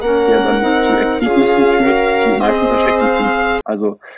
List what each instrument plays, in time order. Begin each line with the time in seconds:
0.00 bassoon A#3, saxophone C#4, viola A#4, violin F#5
0.60 bassoon C4, saxophone D#4
1.20 bassoon C#4, saxophone F4, viola G#4, violin F5
1.80 saxophone F#4, viola A#4
2.40 bassoon C4, saxophone G#4, viola C5, violin D#5
3.00 violin F5